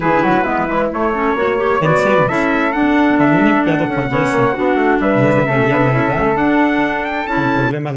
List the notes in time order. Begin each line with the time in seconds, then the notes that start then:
0.00 E3 E4 G#4 B4
0.22 F#3 F#4
0.43 G#3 B3 E4
0.67 E3 G#3
0.91 A3 C#5
1.13 C#4 A4
1.34 A#3 F#4 C#5
1.57 G4
1.82 B3 F#4 D5
2.07 B4
2.27 C#4 E4 A4 E5
2.72 D4 F#5
3.19 E5
3.65 F#5
3.88 C#4
4.07 B3 C#4 C#5
4.31 A#3
4.53 B3 D4 F#4
4.74 A3
4.99 G3 B4 E5
5.46 A3 C#4 A4
5.67 B3 D4
5.90 C#4 E4
6.11 A3 C#4
6.35 D4 F#5
7.05 G5
7.26 C#4 E4 A5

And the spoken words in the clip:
individuo? Pensemos, cuando un empleado fallece y es de mediana edad, con problemas